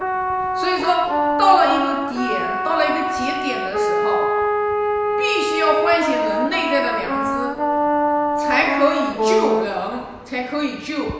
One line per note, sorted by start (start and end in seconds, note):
0.00 0.80 F#4
0.81 1.07 E4
1.08 1.61 D4
1.62 2.15 C#4
2.15 3.73 F#4
3.73 5.98 G#4
5.99 6.50 D#4
6.50 7.04 E4
7.06 7.57 C#4
7.57 8.63 D4
8.66 9.15 C#4
9.15 9.68 A3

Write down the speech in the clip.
所以说，到了一个点，到了一个节点的时候，必须要唤醒人内在的良知。才可以救人，才可以救